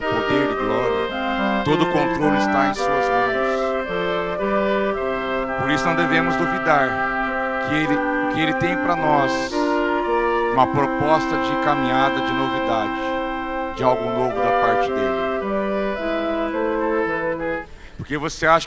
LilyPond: <<
  \new Staff \with { instrumentName = "flute" } { \time 4/4 \tempo 4 = 109 dis''2 f''4 a''4 | g''4 f''4 e''4 d''4~ | d''4 e''2.~ | e''2~ e''16 g''4.~ g''16~ |
g''4~ g''16 ais''2 g''8.~ | g''1~ | g''4 e''4 f''4 e''4 | d''4 e''4 c''4 b'4 | }
  \new Staff \with { instrumentName = "oboe" } { \time 4/4 ais'4 c''2. | b'8 e''8 d''4. c''4. | b'4 c''4 g'2~ | g'1~ |
g'16 c''4 ais'4 d''4 c''8.~ | c''1~ | c''2 d''4 c''4 | b'2~ b'8 a'4 gis'8 | }
  \new Staff \with { instrumentName = "clarinet" } { \time 4/4 g'2 c'4 f'8 e'8 | d'4 g'2 a'4 | g'2 c'2~ | c'2~ c'16 d'4 c'8 d'16~ |
d'16 e'4 f'2 e'8.~ | e'1~ | e'4 a'4 g'2~ | g'4 e'2. | }
  \new Staff \with { instrumentName = "bassoon" } { \time 4/4 dis'8 d'8 c'8 ais8 gis8 g8 f4 | g4 b4 c'4 f4 | g4 c2.~ | c4~ c16 c'4 b4 c'8.~ |
c'16 c4 d'4 ais4 c'8.~ | c'1~ | c'2 b4 c'4 | g4 gis4 a4 e4 | }
>>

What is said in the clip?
poder e glória. Todo o controle está em Suas mãos. Por isso não devemos duvidar que ele, o que Ele tem para nós, uma proposta de caminhada, de novidade, de algo novo da parte dEle. Porque você acha